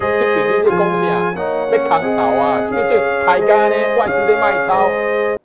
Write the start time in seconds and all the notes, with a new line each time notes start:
0.00 G#3 G#4 C5 D#5
0.65 F3 F4 G#4 G#5
1.35 A#3 D#4 C#5 F#5
1.68 C#4
2.01 C4 G#4 D#5
2.70 C#4 C#5 F5
3.36 G#3 C5 D#5
4.04 C#4 C#5 F5
4.70 G#3 C5 D#5